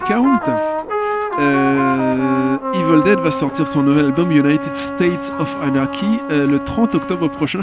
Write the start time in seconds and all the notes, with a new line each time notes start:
0.00 F#4
0.24 F4
0.41 D#4
0.90 G#4
1.31 F4
1.53 F#4
1.76 F4
1.97 D#4
2.17 C#4
2.60 C4
3.48 C#4